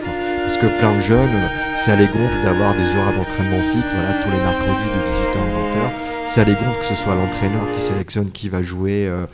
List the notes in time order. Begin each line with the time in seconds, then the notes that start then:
0.00 D4 F4 A#4 F5
1.07 D#4 G5
2.13 D4 F4 G#5
3.21 D#4 G5
3.77 D4
4.28 C4 C5
4.83 A#3
5.36 G#3 F5
5.89 A#3 A#4
6.96 A#2 D4
7.51 G#4